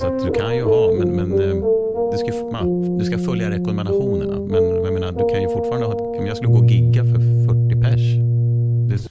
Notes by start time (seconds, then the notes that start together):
0.00 C4
0.31 A#3
0.65 A3
0.96 F3
1.30 G3
1.62 A3
1.94 A#3
2.59 F3
3.87 G3
4.50 A3
5.16 A#3
6.43 A#2